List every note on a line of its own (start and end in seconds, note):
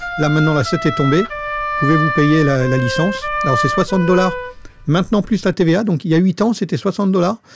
0.00 0.64 F5
0.64 1.29 E5
1.29 2.58 D5
2.58 3.21 C5
3.21 3.86 D5
3.88 4.52 B4